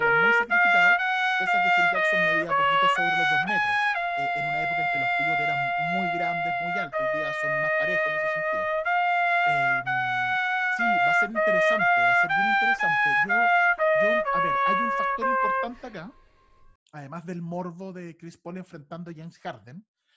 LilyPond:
\new Staff \with { instrumentName = "trumpet" } { \time 4/4 \tempo 4 = 122 ais'4 f''4 fis''4 f''4 | dis''4 cis''4 fis''4 gis''4 | f''1~ | f''2 dis''2~ |
dis''2 f''2 | fis''2 f''4 dis''4 | f''4 g''4 gis''4 f''4 | dis''4 cis''2 c''4 | }